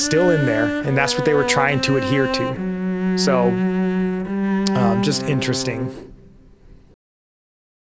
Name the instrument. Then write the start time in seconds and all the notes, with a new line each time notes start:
cello
0.00 D4
0.84 B3
1.69 C4
2.56 F#3
4.26 G3
5.10 C3